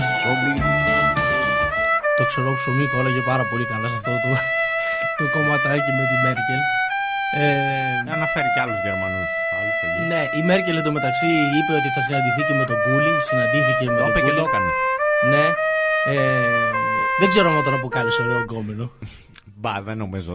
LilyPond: \new Staff \with { instrumentName = "trumpet" } { \time 4/4 \tempo 4 = 104 fis''4 e''4 d''4 e''8 d''8 | cis''2. e''4~ | e''4 d''4 e''4 fis''4 | g''2 e''8 f''8 e''4~ |
e''2. f''4 | g''4 f''8 dis''8 d''4 dis''4 | d''4 c''4 d''4 dis''4 | d''4 c''2 ais'4 | }